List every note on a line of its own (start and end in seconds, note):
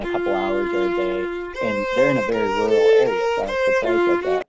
0.02 1.54 F4
1.54 2.31 C5
2.31 2.69 A#4
2.69 3.06 A4
3.06 3.44 A#4
3.47 3.84 C5
3.84 4.21 F4
4.21 4.41 F#4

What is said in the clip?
a couple hours or a day. And they're in a very rural area, so I was surprised at that.